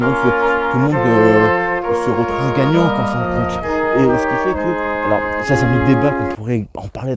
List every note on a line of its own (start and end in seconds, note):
0.00 0.89 A#3
0.00 0.90 C#4
0.00 0.89 F4
0.00 0.90 A#4
0.90 1.82 F3
0.90 2.72 F4
0.90 1.81 A4
0.90 1.81 C5
1.81 2.27 A#3
1.81 3.62 A#4
1.81 2.72 C#5
2.27 2.71 G#3
2.71 3.16 G3
2.71 3.63 A#3
2.71 4.09 D#5
3.16 3.61 F3
3.61 4.52 D#3
3.61 5.45 D#4
3.61 4.07 G#4
4.07 4.53 G4
4.07 4.54 C#5
4.54 5.44 G#3
4.54 6.35 G#4
4.54 5.45 C5
5.44 6.35 C#4
5.44 6.35 F4
5.44 6.35 G#4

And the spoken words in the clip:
le monde tout le monde euh, se retrouve gagnant quoi, en fin de compte. Et ce qui fait que, alors ça c'est un autre débat qu'on pourrait en parler